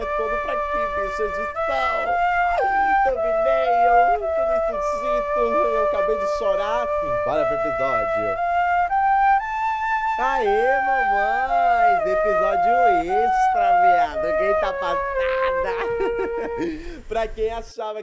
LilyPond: \new Staff \with { instrumentName = "flute" } { \time 4/4 \tempo 4 = 115 d''2. e''4 | f''4 g''4 e''4 f''4 | e''4 d''2.~ | d''2 e''2 |
f''4 g''4 a''2 | g''2 f''4 dis''4 | f''4 fis''4 f''4 dis''4 | cis''4 c''4 ais'2 | }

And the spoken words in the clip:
é todo pra aqui, bicho. Edição. Thumbnail, tudo isso dito. Eu acabei de chorar. Simbora pro episódio. Aê, mamães! Episódio extra, viado! Quem tá passada? pra quem achava